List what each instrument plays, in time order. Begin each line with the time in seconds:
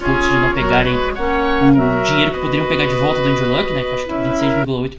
0.00 bassoon C#4, clarinet F4, oboe G#4, flute C#5
0.54 bassoon F#3, clarinet F#4, oboe A#4
0.83 bassoon G#3, oboe B4
1.14 bassoon A#3, clarinet C#4, oboe C#5, flute F#5
1.73 bassoon F#3, clarinet F#4, oboe A#4, flute E5
2.31 bassoon B3, oboe B4, flute D#5
4.05 bassoon C#4, clarinet E4, flute E5
4.39 oboe A#4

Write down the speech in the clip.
Colts de não pegarem o dinheiro que poderiam pegar de volta do Andrew Luck, né, que acho que 26,8